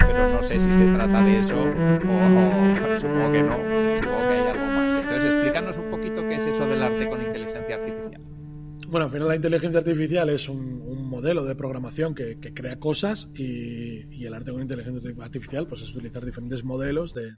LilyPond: \new Staff \with { instrumentName = "cello" } { \time 4/4 \tempo 4 = 119 b4 fis4 g4 d8 e8 | fis4 g8 a8 d4 a4 | b4 cis'4 d'4 a4~ | a1 |
d1~ | d1~ | d1~ | d1 | }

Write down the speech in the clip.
pero no sé si se trata de eso o, o supongo que no, supongo que hay algo más. Entonces, explícanos un poquito qué es eso del arte con inteligencia artificial. Bueno, al final la inteligencia artificial es un, un modelo de programación que, que crea cosas y, y, el arte con inteligencia artificial pues es utilizar diferentes modelos de,